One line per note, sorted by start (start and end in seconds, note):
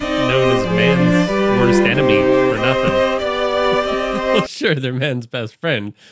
0.00 0.63 C4
0.00 0.30 D#4
0.00 0.32 D5
0.00 0.63 D#5
0.30 0.62 G4
0.30 1.26 C5
0.63 1.27 F3
0.63 0.98 G#4
0.63 1.91 D5
0.98 1.28 D4
1.26 1.90 G3
1.26 1.59 G4
1.26 1.90 B4
1.59 1.90 F4
1.90 2.54 C3
1.90 2.53 D#4
1.90 2.55 G4
1.90 2.56 C5
2.55 3.21 C4
2.55 4.47 G4
2.55 3.18 C5
2.55 3.18 D#5
3.18 3.84 B3
3.18 3.82 D5
3.18 4.14 D5
3.84 4.47 C4
3.84 4.47 D#5
4.15 4.47 C5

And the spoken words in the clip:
known as man's worst enemy for nothing. well, sure, they're man's best friend,